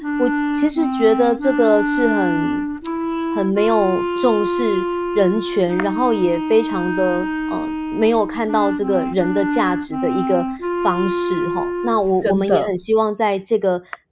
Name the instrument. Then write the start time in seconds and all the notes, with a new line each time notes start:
clarinet
0.00 D4
0.72 C4
1.38 D4
2.82 E4
3.53 F4
5.65 D#4
8.45 D4
8.79 C4
9.15 D4
9.87 C4
10.59 F4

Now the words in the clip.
我其实觉得这个是很很没有重视人权，然后也非常的呃没有看到这个人的价值的一个方式哈。那我我们也很希望在这个。